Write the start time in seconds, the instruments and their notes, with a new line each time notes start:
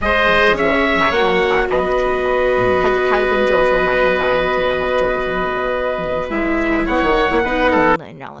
0.01 bassoon G#3, viola G#4, oboe C5, trumpet D#5
0.53 bassoon C#4, oboe C#5, trumpet E5
1.11 bassoon A#3, viola F#4, trumpet F#5
1.68 bassoon B3, oboe B4, trumpet D#5
6.30 bassoon G#3, viola E4, trumpet E5
6.85 bassoon B3, oboe C#5, trumpet F#5
7.02 bassoon D#3
7.12 viola D#4
7.29 bassoon A#3, viola E4
7.43 bassoon B3, viola D#4, oboe B4
7.71 oboe A4